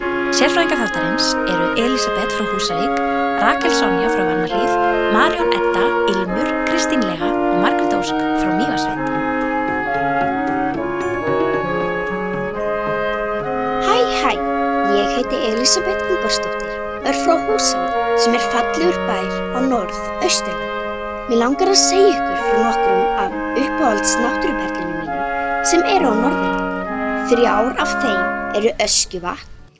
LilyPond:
<<
  \new Staff \with { instrumentName = "flute" } { \time 4/4 \tempo 4 = 67 cis''4 dis''2 f''4 | fis''4 f''8 dis''8 cis''4 dis''4 | f''4 fis''4 gis''4 f''8 fis''8 | gis''2 dis''4 fis''4 |
f''4 dis''2 f''4~ | f''4 dis''2. | f''4 g''4 gis''2 | f''4 dis''2 cis''4 | }
  \new Staff \with { instrumentName = "oboe" } { \time 4/4 gis'4. ais'8 c''4 cis''4~ | cis''4 c''4 ais'4 gis'4 | ais'2 gis'2 | cis''2 c''4 dis''4 |
cis''4 c''2 cis''4~ | cis''2 c''2 | cis''2 c''2 | gis'4 ais'4 gis'8 fis'8 f'4 | }
  \new Staff \with { instrumentName = "clarinet" } { \time 4/4 f'4 dis'4 gis'2 | cis'8 dis'8 f'2 dis'4 | f'4 dis'2 cis'8 dis'8 | f'8 fis'8 gis'2.~ |
gis'1 | ais'2 gis'2~ | gis'4 ais'4 dis'2 | cis'2 c'4 gis4 | }
  \new Staff \with { instrumentName = "bassoon" } { \time 4/4 cis'4 c'4 gis4 cis'4 | ais4 a4 ais4 c'4 | d'4 dis'4 c'4 cis'4 | cis8 dis8 f8 fis8 gis4 c'4 |
cis'4 gis2 cis'8 c'8 | ais8 gis8 fis4 gis2 | cis'4 ais4 gis2 | cis'4 fis4 gis4 cis4 | }
>>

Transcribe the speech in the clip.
Sérfræðingar þáttarins eru Elisabeth frá Húsavík, Rakel Sonja frá Varmalíð, Marjón Edda, Ilmur, Kristín Lea og Margrit Ósk frá Mývasveit. Hæ, hæ, ég heiti Elisabeth Ingvarsdóttir og er frá Húsavík sem er fallegur bær á norð-austurlandi. Mér langar að segja ykkur frá nokkrum af uppáhalds náttúruperlinu mínum sem eru á norðurlandi. Þrjár af þeim eru Öskjuvatn,